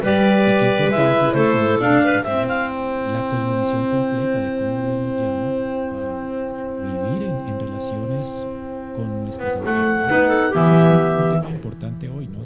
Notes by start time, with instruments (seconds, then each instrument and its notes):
0.00 double bass G3, saxophone G4, clarinet B4 D5
0.89 double bass G#3, saxophone E4, clarinet E5
1.32 double bass A3, clarinet A4 C5
1.79 double bass D4, saxophone D4, clarinet F5
2.04 clarinet B4
2.22 double bass C4, saxophone E4, clarinet C5 E5
2.48 clarinet F5
2.69 clarinet G5
9.39 double bass B3
9.65 double bass A3, clarinet F#5
10.07 double bass B3, saxophone D#4, clarinet B4
10.28 clarinet A4
10.50 double bass E3, saxophone B3, clarinet G4 E5